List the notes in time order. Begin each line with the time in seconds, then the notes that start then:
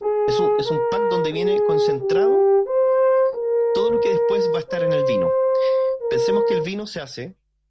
0.01 G#4
0.65 A#4
1.32 G#4
1.99 G4
2.65 C5
3.33 A#4
4.68 C5
6.00 A#4